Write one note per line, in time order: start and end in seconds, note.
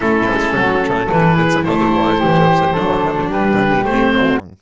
0.00 0.28 A3
0.00 1.10 C#4
0.00 0.54 E4
0.00 1.10 A4
0.29 0.55 G#3
0.55 1.10 F#3
0.55 0.83 F#4
0.85 1.35 A4
1.11 1.67 E3
1.11 2.74 E4
1.11 1.64 B4
1.35 1.62 G#4
1.64 2.23 A3
1.64 2.19 A4
1.64 3.29 C5
2.19 2.77 E3
2.19 2.73 G4
2.73 3.31 F#3
2.73 3.84 D4
2.73 3.28 A4
3.30 3.84 G3
3.30 4.12 G4
3.30 3.84 B4
3.84 4.39 A3
3.84 4.39 C5
3.90 4.40 C4
4.15 4.40 F#4